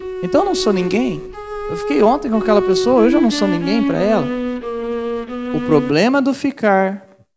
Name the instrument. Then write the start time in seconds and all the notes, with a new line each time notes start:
viola
0.00 F#4
1.33 G#4
2.34 F#4
2.96 E4
3.30 D4
3.61 C#4
3.95 B3
4.61 A#3
5.27 B3